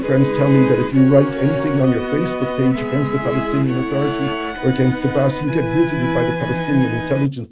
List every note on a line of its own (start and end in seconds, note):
0.00 0.91 G#3
0.00 0.92 D#4
0.00 0.92 G#4
0.00 0.92 B4
0.92 1.84 A#3
0.92 1.83 C#4
0.92 2.74 F#4
0.92 1.83 C#5
1.83 3.21 B3
1.83 2.73 B3
1.83 2.72 D#5
2.72 3.64 G#3
2.72 3.66 G#4
2.72 3.63 E5
3.21 4.55 E4
3.64 4.55 A3
3.64 4.55 C#5
3.64 5.47 F#5
4.55 5.47 B3
4.55 5.45 D#4
4.55 7.26 B4
5.47 7.26 E3
5.47 6.38 E4
5.47 7.26 G#5
6.38 7.26 D#4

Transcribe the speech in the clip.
friends, tell me that if you write anything on your Facebook page against the Palestinian Authority or against Abbas, you get visited by the Palestinian intelligence